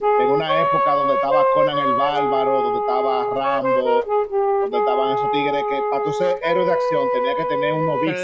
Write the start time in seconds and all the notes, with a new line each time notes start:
0.00 G#4
0.46 C#5
1.28 C5
1.70 C#5
2.11 G#4
3.41 C#5
3.61 C5
3.82 A#4
4.05 G#4
4.27 G4
4.69 G#4
6.40 B4